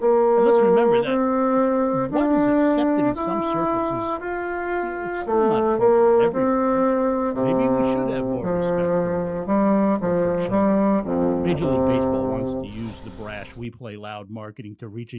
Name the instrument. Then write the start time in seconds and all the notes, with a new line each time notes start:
bassoon
0.00 A#3
1.04 C4
2.10 D4
3.15 E4
4.20 F4
5.26 A3
5.78 A#3
6.32 C4
7.33 C3
8.42 F3
9.46 G3
10.00 F3
10.49 G3
11.04 F2
11.60 C3